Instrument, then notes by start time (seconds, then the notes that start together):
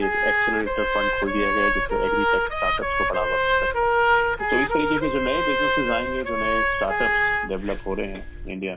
oboe
0.00 G#4
0.65 C5
1.26 C#5
1.89 A#4
2.49 D#5
2.80 C#5
3.13 C5
3.74 A#4
4.39 G#4
4.69 A#4
5.00 C5
6.24 C#5
6.88 G#4